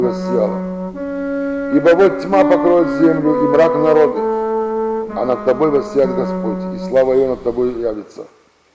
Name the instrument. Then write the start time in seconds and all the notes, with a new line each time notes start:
bassoon
0.00 F#3
0.92 C#4
2.30 D4
2.77 C#4
3.21 B3
4.12 A3
5.08 G#3
6.02 F#3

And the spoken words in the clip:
воссияла. Ибо вот тьма покроет землю и мрак народы, а над тобой воссияет Господь, и слава Его над тобой явится.